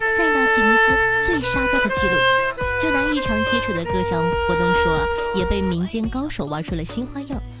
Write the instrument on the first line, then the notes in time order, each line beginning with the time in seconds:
oboe
0.00 A4
1.42 B4
1.89 C5
2.57 B4
3.15 C5
3.84 A#4